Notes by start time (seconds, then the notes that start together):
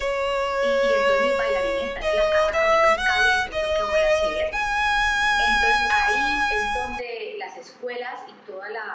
0.00 C#5
2.01 D#5
2.53 E5
2.97 F#5
3.52 D#5
4.52 G#5